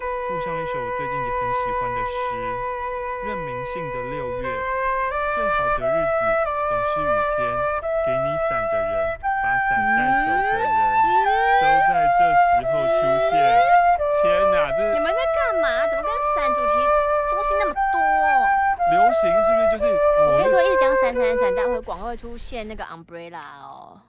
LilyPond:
\new Staff \with { instrumentName = "flute" } { \time 4/4 \tempo 4 = 88 b'1~ | b'2~ b'8 c''4 d''8~ | d''8 e''4 d''2 e''8~ | e''4. g''2 a''8~ |
a''8 g''4 f''4 e''4 f''8~ | f''8 d''4 e''2 d''8~ | d''2 g''4. f''8 | e''4 d''4 c''4 b'4 | }